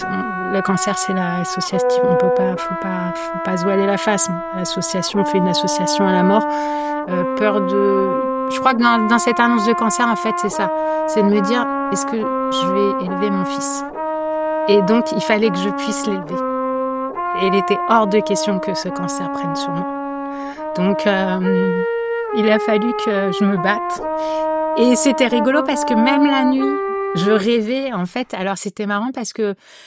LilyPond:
\new Staff \with { instrumentName = "trombone" } { \time 4/4 \tempo 4 = 70 fis'2 b4 e'4~ | e'2 d'2~ | d'16 c'2 f'4.~ f'16~ | f'16 dis'4 cis'4 c'4 cis'8.~ |
cis'16 dis'4.~ dis'16 cis'4 c'4 | f'4 dis'4 cis'2 | dis'4 ais'4 gis'4 g'8 f'8 | dis'4. d'16 c'16 d'4 g'4 | }